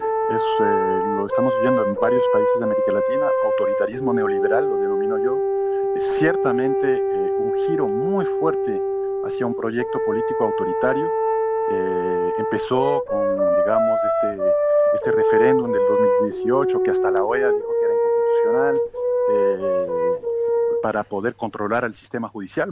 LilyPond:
\new Staff \with { instrumentName = "horn" } { \time 4/4 \tempo 4 = 92 a'2 c''4 b'4 | c''2 g'2~ | g'1~ | g'2. a'4~ |
a'2.~ a'8 b'8 | cis''8 d''8 e''4 d''4 a'4 | b'4 fis'4. gis'8 ais'4~ | ais'4 b'4 cis''8 b'8 ais'4 | }